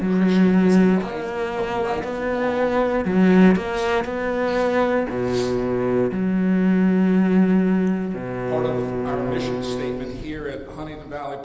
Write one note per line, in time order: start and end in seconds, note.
0.00 1.01 F#3
1.01 2.02 A#3
2.03 3.05 B3
3.05 3.55 F#3
3.55 4.04 A#3
4.04 5.06 B3
5.09 6.11 B2
6.12 8.14 F#3
8.14 10.17 B2